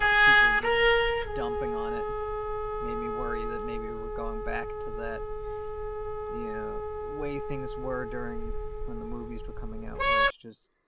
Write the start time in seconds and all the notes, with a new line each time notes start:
0.00 G#4
0.63 A#4
1.25 G#4
9.99 C#5